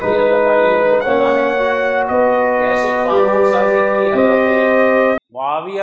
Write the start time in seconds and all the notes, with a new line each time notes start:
0.00 G#3 D#4 B4
1.00 A#3 C#4 C#5 F#5
1.58 F#4
2.08 B3 B4 D#5
3.09 G3 G4
3.16 D5
4.13 C4 C5 D#5